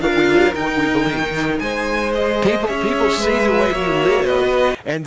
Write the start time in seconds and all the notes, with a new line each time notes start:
0.00 D4 F4 A#4 F5
0.54 D#4 G5
1.06 D#3
1.59 G#3 C5 G#5
2.14 G#4 D#5
2.66 C#4 C#5 E5
3.16 G#3 B4
3.71 A#3 F#4 C#5
4.24 B3 B4 D#5